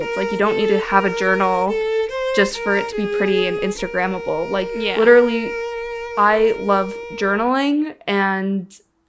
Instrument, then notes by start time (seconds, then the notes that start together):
violin
0.00 A#4
0.42 A4
0.83 A#4
1.67 A4
2.09 C5
2.53 A#4
2.92 G#4
3.77 A#4